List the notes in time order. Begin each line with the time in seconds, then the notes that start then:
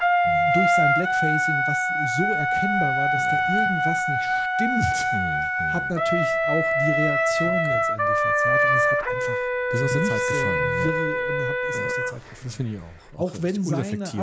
0.00 F5
1.03 F#5
5.96 E5
7.97 D5
9.05 B4